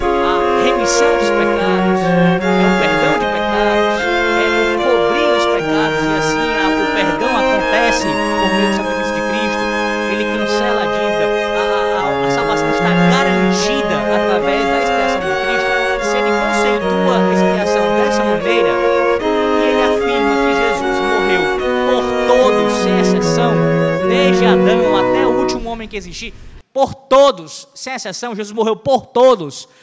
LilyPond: <<
  \new Staff \with { instrumentName = "violin" } { \time 4/4 \tempo 4 = 75 cis''2. f''4 | dis''4 f''4 d''4 g''4~ | g''4 gis''16 g''16 gis''8 ais''4 gis''4~ | gis''4 dis''2 f''4~ |
f''4 dis''4 f''4 fis''4 | f''4 dis''2 cis''4 | dis''4 f''4 fis''4 dis''4~ | dis''4 cis''4. b'4. | }
  \new Staff \with { instrumentName = "clarinet" } { \time 4/4 gis'4 ais'4. c''8 cis''4 | c''2 ais'2~ | ais'4 c''4 cis''4 c''4~ | c''2. cis''4~ |
cis''4. c''8 cis''2~ | cis''2 c''4 ais'4 | gis'2 fis'2 | gis'2 fis'2 | }
  \new Staff \with { instrumentName = "saxophone" } { \time 4/4 f'2 fis'4 gis'4~ | gis'4 f'2 dis'4~ | dis'1~ | dis'4 gis'2.~ |
gis'2. fis'4 | gis'4 ais'4 gis'4 f'4 | dis'4 cis'2 b4~ | b2 ais4 dis'4 | }
  \new Staff \with { instrumentName = "cello" } { \time 4/4 cis'8 c'8 ais8 gis8 fis8 f8 fis8 dis8 | gis4 a4 ais4 dis4 | dis'8 d'8 c'8 ais8 gis8 g8 gis4~ | gis2. cis8 dis8 |
f8 fis8 gis4 cis'8 c'8 ais4 | gis4 fis4 gis4 ais4 | c'4 cis'4 ais4 b8 ais8 | gis8 fis8 e4 fis4 b,4 | }
>>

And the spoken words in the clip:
a remissão dos pecados, é o perdão de pecados, é o cobrir os pecados e assim a, o perdão acontece por meio do sacrifício de Cristo. Ele cancela a dívida, a, a, a salvação está garantida através da expiação de Cristo. Se ele conceitua expiação dessa maneira, e ele afirma que Jesus morreu por todos, sem exceção, desde Adão até o último homem que existir, por todos, sem exceção, Jesus morreu por todos.